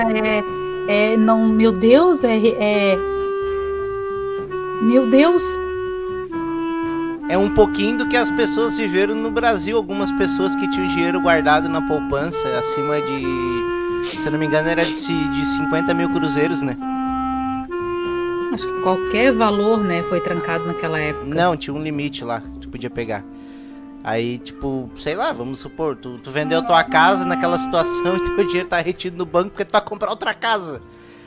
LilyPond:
\new Staff \with { instrumentName = "clarinet" } { \time 4/4 \tempo 4 = 67 fis'2. g'4~ | g'4 fis'2 e'4 | d'2. cis'4~ | cis'4.~ cis'16 a'4 f'4 dis'16~ |
dis'8. cis'2 c'4 f'16~ | f'8. fis'4 gis'2 cis'16~ | cis'1~ | cis'4. c'16 ais16 c'4 f'4 | }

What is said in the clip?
É, é, não, meu Deus, é, é. Meu Deus, É um pouquinho do que as pessoas viveram no Brasil. Algumas pessoas que tinham dinheiro guardado na poupança, acima de. Se eu não me engano, era de, de 50 mil cruzeiros, né? acho que qualquer valor, né, foi trancado naquela época. Não, tinha um limite lá que tu podia pegar. Aí, tipo, sei lá, vamos supor, tu, tu vendeu tua casa naquela situação e teu dinheiro tá retido no banco porque tu vai comprar outra casa.